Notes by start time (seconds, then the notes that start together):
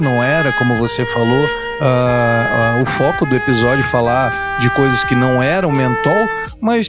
0.01 G#4
0.83 A#4
2.04 G#4
2.84 G4
3.22 G#4
4.04 G4
5.68 A4